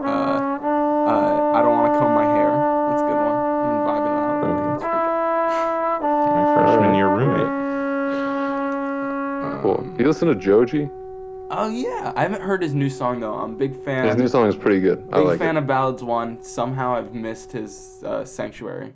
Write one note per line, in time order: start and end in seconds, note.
0.00 0.60 C#4
0.61 4.81 D4
4.82 6.00 E4
6.00 7.20 D4
7.21 9.59 C#4
9.59 18.59 F#4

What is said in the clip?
Uh, uh, I don't want to comb my hair. That's a good one. I've been vibing to that lately. Okay. That's pretty good. My freshman right, year all roommate. Cool. Um, you listen to Joji? Oh yeah, I haven't heard his new song though. I'm a big fan. His new song is pretty good. I Big like fan it. of Ballads One. Somehow I've missed his uh, Sanctuary.